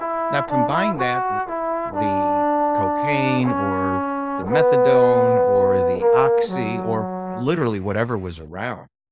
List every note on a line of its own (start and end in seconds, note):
0.00 0.49 E4
0.49 0.70 D4
0.70 0.95 E4
0.98 1.47 F#4
1.47 1.93 E4
1.93 3.43 D4
3.45 4.45 C#4
4.49 5.99 B3
5.99 6.47 A#3
6.47 7.47 F#3